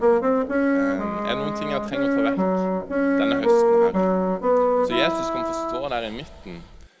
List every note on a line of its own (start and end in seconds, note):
0.00 0.21 A#3
0.21 0.44 C4
0.48 0.96 C#4
0.98 1.90 G#3
1.90 2.36 C#4
2.36 2.83 F#3
2.89 3.43 C#4
3.43 3.90 A#3
3.93 4.40 F#3
4.40 4.88 B3
4.89 5.84 E4